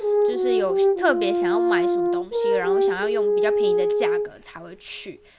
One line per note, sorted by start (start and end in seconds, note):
0.00 0.32 G#4
0.32 0.65 F#4
0.65 0.95 G4
0.95 2.27 F4
2.31 2.62 A#4
2.62 2.95 G4
2.98 4.30 G#4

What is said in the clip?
就是有特别想要买什么东西，然后想要用比较便宜的价格才会去。